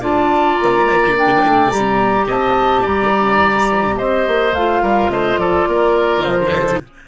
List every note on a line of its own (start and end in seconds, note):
0.00 0.57 D4
0.00 1.13 F4
0.00 2.26 D5
0.00 0.57 A5
0.57 1.44 A#3
0.57 1.13 A#5
1.15 1.70 D4
1.15 1.70 G5
1.44 1.72 A3
1.70 2.27 G3
1.70 4.53 G4
1.70 2.26 A#5
2.27 2.84 C4
2.27 2.81 D#5
2.27 2.86 A5
2.81 3.98 G3
2.81 3.95 D5
2.81 3.97 A#5
3.97 4.27 C4
3.97 4.82 C5
3.97 4.54 D#5
4.27 4.52 A#3
4.52 4.81 A3
4.52 6.69 F4
4.52 5.10 F5
4.82 5.10 G3
4.82 5.10 A#4
5.10 5.37 A3
5.10 5.40 C5
5.10 5.38 D#5
5.37 5.66 F3
5.37 5.68 A4
5.37 6.22 D5
5.67 6.23 A#3
5.67 6.51 A#4
6.22 6.80 F3
6.22 6.79 C5
6.51 6.79 A4
6.70 6.80 D#4